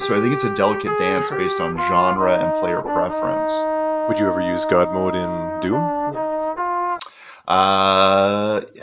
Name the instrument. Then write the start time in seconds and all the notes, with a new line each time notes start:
trombone
0.00 G4
0.86 G#4
1.31 G4
1.77 F4
2.18 D#4
2.87 D4
3.08 D#4
5.70 D4
6.14 D#4
6.57 F4